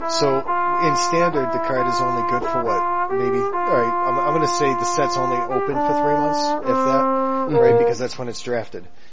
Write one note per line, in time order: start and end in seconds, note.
0.00 0.44 E4
0.47 1.33 F4
1.33 1.75 E4
1.75 2.41 F4
2.43 2.65 E4
2.66 3.09 F4
3.09 3.52 G4
3.52 5.49 F4
5.49 5.72 G4
5.74 6.62 D4
6.62 7.51 C4
7.51 7.95 A#3